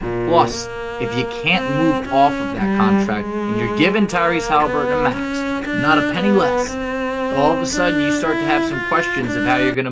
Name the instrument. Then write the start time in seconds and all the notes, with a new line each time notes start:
cello
0.01 A#2
0.51 A#3
1.52 C4
2.05 C#4
2.58 G3
3.06 G#3
4.09 A#3
4.62 B3
5.12 C#4
5.65 D4
6.15 B3
6.67 C4
7.72 D4
8.22 E4
8.71 F4
9.27 D4